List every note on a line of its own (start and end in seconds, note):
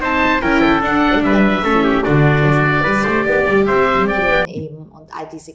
0.00 0.41 C4
0.00 0.41 D#4
0.00 0.41 C5
0.00 0.41 A5
0.41 0.80 C#4
0.41 0.82 E4
0.41 0.60 A#4
0.41 0.81 G5
0.60 1.21 A4
0.80 1.21 D4
0.80 1.63 D4
0.80 1.23 F#5
1.21 1.62 G3
1.21 1.63 B4
1.21 2.03 E5
1.62 2.03 A3
1.62 2.04 C#4
1.62 1.84 A4
1.84 2.04 G4
2.03 2.84 D3
2.03 2.85 D4
2.03 2.83 F#4
2.03 3.65 D5
2.83 3.04 G3
2.83 4.45 G4
2.83 3.03 B4
3.03 3.26 A3
3.03 3.23 C5
3.24 3.46 B3
3.24 3.64 D5
3.47 3.67 G3
3.65 4.28 C4
3.65 4.07 C5
3.65 4.06 E5
4.07 4.45 D5
4.07 4.45 G5
4.28 4.45 B3